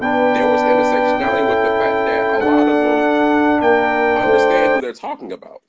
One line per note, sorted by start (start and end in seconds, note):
0.00 1.20 B3
0.00 1.21 D4
0.00 1.21 B4
0.00 2.40 G5
1.21 2.41 C#4
1.21 2.41 E4
1.21 3.62 A4
2.40 3.60 D4
2.40 4.80 D4
2.40 3.60 F#5
3.60 4.21 A#3
3.60 4.21 A#4
3.60 4.80 G5
4.21 4.80 A3
4.21 4.80 C5